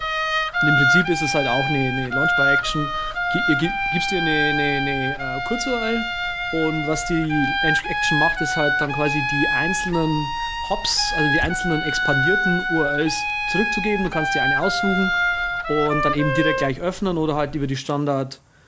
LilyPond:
\new Staff \with { instrumentName = "oboe" } { \time 4/4 \tempo 4 = 115 dis''4 f''4 g''2 | f''4 dis''4 f''4 g''4~ | g''2 f''2~ | f''2 g''4 gis''4 |
fis''4 gis''2 ais''4~ | ais''4 gis''4 fis''2~ | fis''4 gis''2 g''4 | f''2 e''8 d''8 c''4 | }